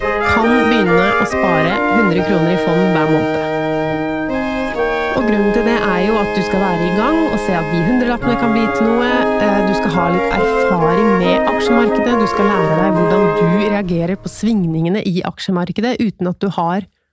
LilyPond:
<<
  \new Staff \with { instrumentName = "trumpet" } { \time 4/4 \tempo 4 = 139 dis''8 f''8 g''4 f''4 dis''4 | f''4 g''2.~ | g''2 gis''4 g''4 | gis''1~ |
gis''2. f''4~ | f''8 fis''8 gis''2 f''4~ | f''4 cis''4 dis''4 f''8 dis''8 | cis''2 c''2 | }
  \new Staff \with { instrumentName = "viola" } { \time 4/4 c''8 d''8 dis''4 d''4 c''4 | ais'1~ | ais'2 c''4 cis''4 | c''1~ |
c''2. gis'4~ | gis'2.~ gis'8 ais'8 | c''4 ais'4. gis'4. | ais'2 gis'2 | }
  \new Staff \with { instrumentName = "trombone" } { \time 4/4 gis'4 ais'4. gis'8 g'4 | f'4 dis'2.~ | dis'1~ | dis'1~ |
dis'2. cis'4~ | cis'4 dis'2 cis'4 | c'4 f'4 dis'4 cis'8 dis'8 | f'4 dis'2. | }
  \new Staff \with { instrumentName = "tuba" } { \time 4/4 gis4 dis'4 ais4 c'4 | d'4 dis'2 dis4~ | dis4 dis'4 c'4 ais4 | gis1~ |
gis2. cis4 | cis'4 c'2 cis'4 | a4 ais4 c'4 cis'8 c'8 | ais8 gis8 g8 dis8 gis2 | }
>>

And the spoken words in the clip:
kan begynne å spare 100 kroner i fond hver måned. Og grunnen til det er jo at du skal være i gang og se at de hundrelappene kan bli til noe. Eh, du skal ha litt erfaring med aksjemarkedet, du skal lære deg hvordan du reagerer på svingningene i aksjemarkedet uten at du har